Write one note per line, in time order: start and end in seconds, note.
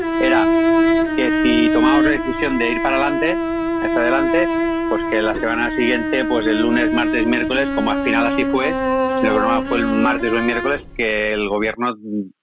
0.00 1.05 E4
1.05 2.12 D#4
2.12 5.34 E4
5.36 7.50 D#4
7.52 8.59 C#4
8.60 9.65 C4
9.65 10.18 C#4
10.18 10.72 F4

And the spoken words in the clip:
era que si tomamos la decisión de ir para adelante hacia adelante pues que la semana siguiente, pues el lunes, martes, miércoles, como al final así fue, sino que no fue el martes o el miércoles que el gobierno